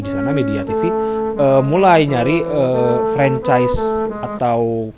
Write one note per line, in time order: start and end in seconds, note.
0.00 0.66 C#4
0.66 1.34 A3
1.34 2.02 G#3
2.06 2.71 E3
2.71 3.40 A3
3.41 3.75 B3
3.75 4.08 A3
4.08 4.39 G#3